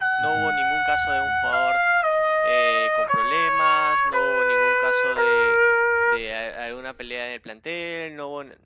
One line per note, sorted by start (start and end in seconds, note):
0.00 1.52 F#5
1.52 2.02 F5
2.02 3.06 D#5
3.08 4.11 C#5
4.12 5.16 B4
5.17 6.20 A#4